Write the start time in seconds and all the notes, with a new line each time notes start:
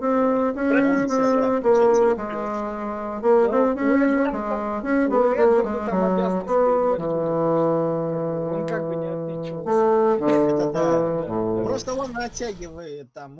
0.00 C4
0.55 C#4
1.08 C4
1.62 A#3
2.16 G#3
3.21 A#3
3.51 C4
3.75 C#4
4.32 G#3
4.82 C#4
5.09 B3
5.36 A#3
5.63 G#3
5.90 F#3
6.46 B3
6.97 E3
9.65 A3
10.18 D3
10.73 E3
11.25 A2